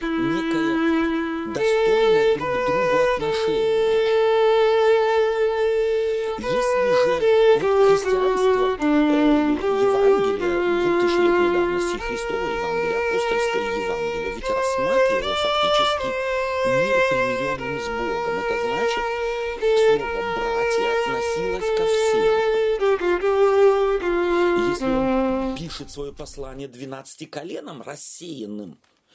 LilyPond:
\new Staff \with { instrumentName = "violin" } { \time 4/4 \tempo 4 = 75 e'2 a'4 b'4 | a'1 | b'4 a'8 g'8 fis'4 d'4 | g'4 f'2 ais'4~ |
ais'2 c''4 d''4 | c''2 ais'2~ | ais'8 a'8 ais'2 a'4~ | a'8 g'16 f'16 g'4 f'4 c'4 | }